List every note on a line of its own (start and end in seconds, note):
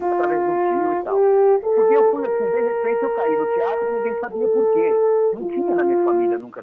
0.00 1.06 F4
1.07 1.61 G4
1.62 2.15 A4
2.15 4.30 A#4
4.30 5.37 A4
5.40 6.40 F4